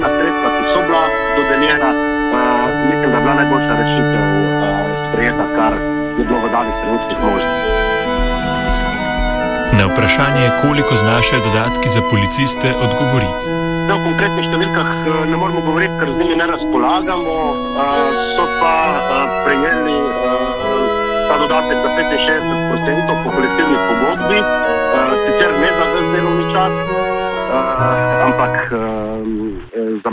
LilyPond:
<<
  \new Staff \with { instrumentName = "violin" } { \time 4/4 \tempo 4 = 67 d''4 e''4 fis''2~ | fis''2. a''4 | g''4 fis''2 e''4 | fis''8 b''16 a''16 b''4 fis''4 gis''4~ |
gis''1 | fis''4 e''4 dis''4 e''4 | fis''4 gis''4 fis''8 e''8 dis''8 cis''8 | dis''8 e''8 cis''2 b'4 | }
  \new Staff \with { instrumentName = "oboe" } { \time 4/4 a'1~ | a'1 | b'2~ b'8 a'8 g'4 | c''4 b'2.~ |
b'2. cis''4~ | cis''4 b'8 ais'8 b'2~ | b'2 ais'4 fis'4 | b'2 ais'4 fis'4 | }
  \new Staff \with { instrumentName = "trombone" } { \time 4/4 fis'4 e'4 d'2~ | d'2. e'4~ | e'2 dis'4 e'4~ | e'2 dis'4 e'4~ |
e'1 | fis'2. e'4 | dis'4 e'8 dis'8 cis'4 dis'4 | gis'2 fis'8 e'8 dis'4 | }
  \new Staff \with { instrumentName = "tuba" } { \time 4/4 d'4 cis'4 d'4 d4~ | d2 d'4 cis'4 | b8 a8 b2 c'8 b8 | a4 b2 e4~ |
e2 e'8 dis'8 cis'8 b8 | ais4 fis4 b4 gis4 | b4 e4 fis4 b8 ais8 | gis8 fis8 e4 fis4 b,4 | }
>>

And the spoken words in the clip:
na sredstva, ki so bila dodeljena, uh, mislim, da je bila najboljša rešitev uh, sprejeta, kar je bilo v danih trenutkih možno. Na vprašanje, koliko znašajo dodatki za policiste, odgovori. O konkretnih številkah ne moramo govoriti, ker z njimi ne razpolagamo. Uh, so pa uh, prejeli uh, ta dodatek za 65% po kolektivni pogodbi, uh, sicer ne za vse delovni čas, uh, ampak uh, za